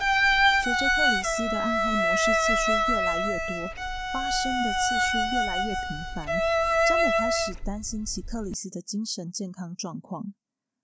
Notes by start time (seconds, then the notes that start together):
0.00 G5
0.62 F#5
1.23 E5
3.76 F#5
6.26 E5